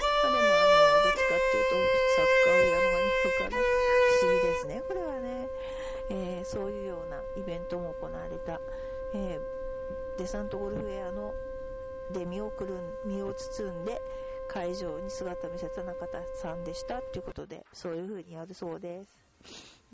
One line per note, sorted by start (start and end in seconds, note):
0.00 1.15 D5
1.16 3.47 C5
3.51 4.62 B4
4.62 17.31 C5